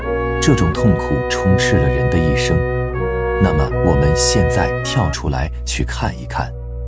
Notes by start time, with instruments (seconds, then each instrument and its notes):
0.00 tuba A#3, trombone C#4, horn F#4, trumpet C#5
0.74 trombone B3, tuba B3, trumpet D#5
1.49 tuba B2
2.93 tuba F#3, trombone A#3, trumpet C#5
3.70 tuba B2, trombone B3, trumpet D#5
4.81 trombone C#4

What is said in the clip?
这种痛苦充斥了人的一生。那么，我们现在跳出来去看一看，